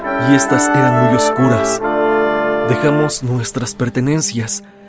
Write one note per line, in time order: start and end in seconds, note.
0.00 0.47 C#4
0.00 0.67 E4
0.00 1.57 A4
0.00 0.47 G5
0.47 0.92 D4
0.47 0.90 F#5
0.68 1.35 D4
0.90 1.37 A3
0.90 1.10 E5
1.10 1.33 D5
1.35 1.80 A2
1.35 1.77 C#4
1.35 1.79 E5
1.57 1.79 G4
1.77 3.13 D3
1.77 3.11 A3
1.77 3.16 F4
1.77 3.15 D5